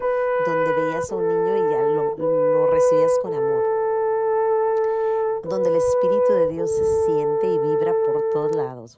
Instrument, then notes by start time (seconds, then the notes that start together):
horn
0.00 B4
1.09 A4
2.19 B4
3.25 A4
5.44 B4
6.57 A4